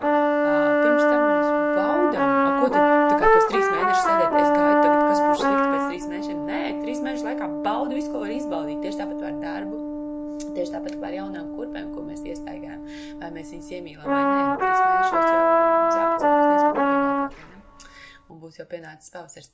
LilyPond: \new Staff \with { instrumentName = "trombone" } { \time 4/4 \tempo 4 = 111 d'1 | cis'4 d'4 a'8 g'8 fis'8 e'8 | d'2 cis'4 d'4~ | d'1~ |
d'1~ | d'1~ | d'2 cis'4 fis'4 | e'2 d'4 cis'4 | }